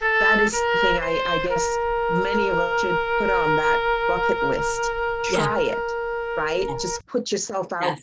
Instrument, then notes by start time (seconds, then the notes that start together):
oboe
0.00 A4
0.52 A#4
1.00 C5
1.49 A#4